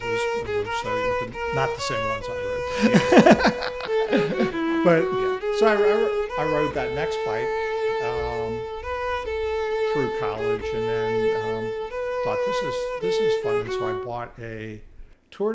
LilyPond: \new Staff \with { instrumentName = "violin" } { \time 4/4 \tempo 4 = 136 ais'4 gis'8 ais'8 b'4 ais'4 | cis''4 b'2.~ | b'8. a'8 gis'8 fis'8 e'4 fis'8.~ | fis'16 gis'2 b'4 a'8.~ |
a'1 | b'4 a'2~ a'8 gis'8 | a'2. b'4~ | b'4. a'4 gis'8 fis'4 | }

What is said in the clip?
was over. So, you know, but not the same ones I rode. Yeah. But yeah. so I, I, I rode that next bike um, through college, and then um, thought this is this is fun, and so I bought a tour